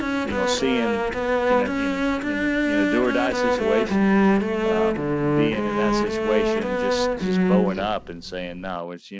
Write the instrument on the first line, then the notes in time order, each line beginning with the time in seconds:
cello
0.00 C#4
0.31 B3
0.57 A#3
1.13 B3
1.66 C#4
2.22 D4
3.05 C#4
3.31 B3
3.58 A3
3.90 G3
4.40 A3
4.96 D3
5.54 G#3
6.07 A3
6.62 B3
7.21 F#3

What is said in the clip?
you know, seeing in a, in a, in a, in a do or die situation, um, being in that situation and just, just bowing up and saying, no, it's, you